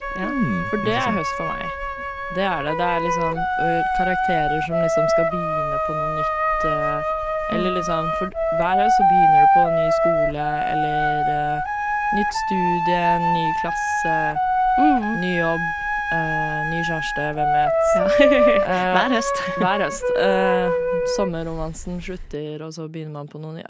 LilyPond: \new Staff \with { instrumentName = "flute" } { \time 4/4 \tempo 4 = 90 cis''1 | b'4 fis''2 e''4 | dis''1~ | dis''8 e''8 fis''8 g''4 e''4 fis''8~ |
fis''4. gis''4 a''4.~ | a''8 gis''4 fis''4 gis''4.~ | gis''2 fis''8 e''8 d''4 | cis''2 b'2 | }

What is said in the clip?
Ja. Mm, For det er høst for meg. Det er det. Det er liksom karakterer som liksom skal begynne på noe nytt. Eller liksom For hver høst så begynner du på en ny skole eller uh, nytt studie, ny klasse, Mm. ny jobb, ø, ny kjæreste, hvem vet. Ja. Eh, Hver høst. hver høst. Uh, sommerromansen slutter, og så begynner man på noe nytt.